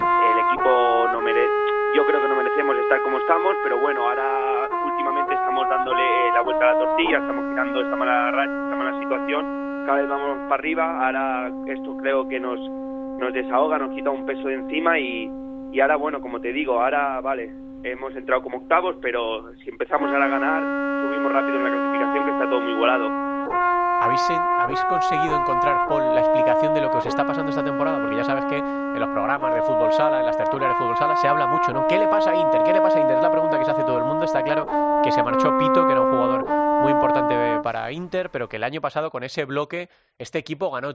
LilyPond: \new Staff \with { instrumentName = "trombone" } { \time 4/4 \tempo 4 = 51 f'8 fis'8 gis'2. | f'8 fis'8 f'8 dis'8 cis'2~ | cis'4 c'2.~ | c'1~ |
c'4 cis'2. | f'4 fis'8 f'8 dis'4 cis'4~ | cis'4 dis'4 f'4 dis'4~ | dis'4. d'8 c'4 d'4 | }